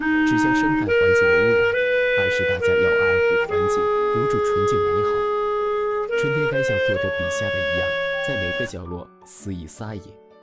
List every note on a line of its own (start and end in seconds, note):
0.00 0.87 D#4
0.87 1.73 A#4
1.73 2.60 B4
2.60 3.47 A#4
3.48 6.08 G#4
6.08 6.52 A#4
6.52 6.95 C5
6.95 8.69 C#5